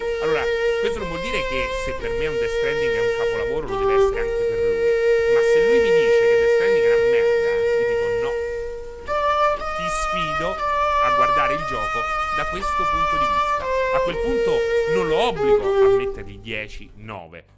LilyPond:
\new Staff \with { instrumentName = "viola" } { \time 4/4 \tempo 4 = 119 ais'2 c''2 | ais'2.~ ais'16 g'8.~ | g'16 ais'2.~ ais'8.~ | ais'1~ |
ais'2 d''4 dis''4~ | dis''4 d''2 dis''4~ | dis''4 d''2 c''4 | ais'2~ ais'8 gis'8 g'4 | }